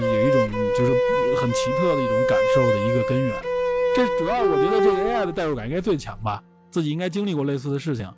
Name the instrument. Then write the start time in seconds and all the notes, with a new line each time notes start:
violin
0.00 C5
0.52 B4
1.48 C5
3.43 B4
4.37 G4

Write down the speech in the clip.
有一种就是很奇特的一种感受的一个根源。这主要我觉得这个 AI 的代入感应该最强吧，自己应该经历过类似的事情。